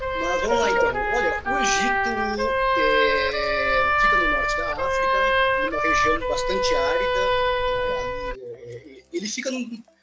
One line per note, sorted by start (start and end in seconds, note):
0.00 0.48 C5
0.48 0.93 A#4
0.93 1.41 G#4
1.44 2.37 G4
2.37 3.32 C5
3.32 4.75 D5
4.77 5.71 C5
5.71 6.19 D5
6.20 8.34 B4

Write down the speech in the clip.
Mas vamos lá então. Olha, o Egito é, fica no norte da África, numa região bastante árida. Né? Ali, é, é ele fica num